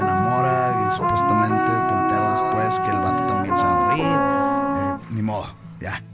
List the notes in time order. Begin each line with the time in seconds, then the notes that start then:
0.00 F#4
1.01 F4
1.49 F#4
3.49 F4
4.00 C#4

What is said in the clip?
enamora y supuestamente te enteras después que el vato también se va a morir. Eh, ni modo, ya.